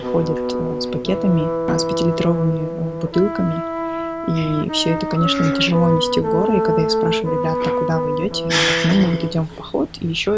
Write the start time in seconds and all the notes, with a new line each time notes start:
0.00 B2
1.03 E3
3.11 E4
4.66 D#4
5.19 C#4
5.70 B3
6.21 A3
7.23 B3
8.29 E3